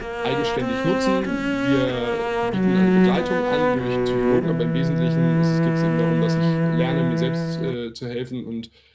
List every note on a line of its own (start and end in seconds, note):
0.00 0.60 A#3
0.60 1.23 C4
1.25 1.88 C#4
1.90 2.52 A#3
2.52 3.15 F#3
3.15 3.78 B3
3.80 4.42 B2
4.42 7.73 E3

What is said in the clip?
eigenständig nutzen. Wir bieten eine Begleitung an durch Psychologen, aber im Wesentlichen ist es, geht es eben darum, dass ich lerne, mir selbst äh, zu helfen und